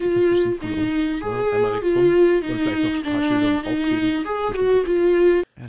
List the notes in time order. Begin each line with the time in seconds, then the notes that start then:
0.00 F4
0.61 D#4
1.21 G#4
1.82 F4
2.42 D#4
3.04 D4
3.63 D#4
4.24 G#4
4.54 F#4
4.86 F4